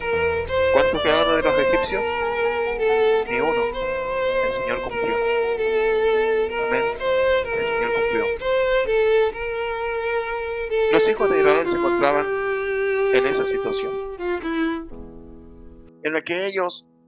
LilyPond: \new Staff \with { instrumentName = "violin" } { \time 4/4 \tempo 4 = 129 ais'4 c''4 d''4 c''4 | ais'2 a'4 ais'4 | c''2~ c''8 ais'4. | a'2 ais'4 c''4 |
ais'2 c''4 a'4 | ais'2. a'4 | g'4 f'4 g'2~ | g'2~ g'8 f'8 e'4 | }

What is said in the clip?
¿Cuántos quedaron de los egipcios? Ni uno. El Señor cumplió. Amén. El Señor cumplió. Los hijos de Israel se encontraban en esa situación, en la que ellos